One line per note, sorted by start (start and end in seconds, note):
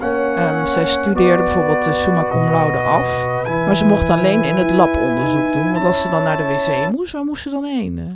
0.00 1.12 A#3
0.00 1.14 C#4
0.00 1.16 C#5
0.00 1.15 F#5
1.12 2.27 B3
1.12 3.45 F#4
1.12 5.77 B4
1.12 2.31 D5
2.31 3.45 B2
2.31 3.44 D#5
3.44 4.61 E3
3.44 6.92 E4
3.44 5.75 G#5
4.61 5.18 E4
5.19 5.76 D#4
5.75 6.92 C#4
5.75 6.92 C#5
5.75 6.90 A5